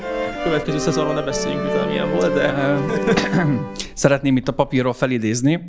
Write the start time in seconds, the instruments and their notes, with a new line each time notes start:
0.00 cello A3, viola D#4, violin C5 F5
0.32 cello B3, viola D4, violin D5
0.65 viola C4, cello C4, violin G4 D#5
1.27 cello F#3, viola A3, violin A4 D5
1.91 viola D4, violin C5
2.54 cello G3, violin G4 B4